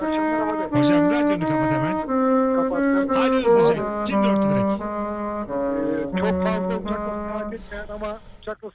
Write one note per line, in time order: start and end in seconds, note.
0.00 0.68 D#4
0.70 1.38 D4
1.39 2.07 D#4
2.07 2.71 C4
2.71 3.06 C#4
3.07 3.41 C4
3.43 3.75 A#3
3.75 4.09 G#3
4.09 4.78 G3
4.78 5.46 G#3
5.46 6.11 C#3
6.11 6.79 F#3
6.84 7.52 G#3